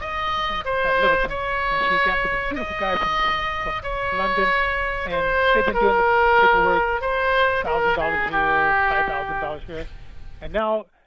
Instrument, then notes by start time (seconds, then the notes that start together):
oboe
0.00 D#5
0.64 C5
1.29 C#5
2.54 D#5
3.82 C#5
5.11 C5
5.73 A#4
7.01 C5
7.65 A#4
8.00 G#4
8.31 G4